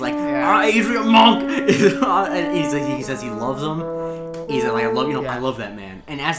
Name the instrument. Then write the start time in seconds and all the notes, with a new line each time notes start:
bassoon
0.00 D4
0.73 C#4
2.24 D4
3.00 G#3
3.74 E3
4.46 A3